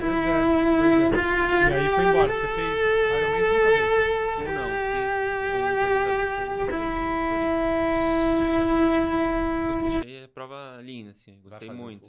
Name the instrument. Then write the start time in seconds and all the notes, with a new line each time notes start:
cello
0.00 E4
1.15 F4
1.70 G4
2.25 A4
4.46 G4
6.70 E4